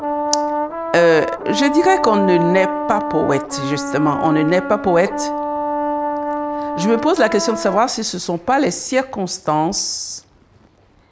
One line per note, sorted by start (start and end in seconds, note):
0.00 0.69 D4
0.69 1.39 E4
1.40 3.48 D4
3.48 5.05 C#4
5.09 7.14 D4
7.14 7.84 E4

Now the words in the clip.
Euh, je dirais qu'on ne naît pas poète, justement. On ne naît pas poète. Je me pose la question de savoir si ce ne sont pas les circonstances,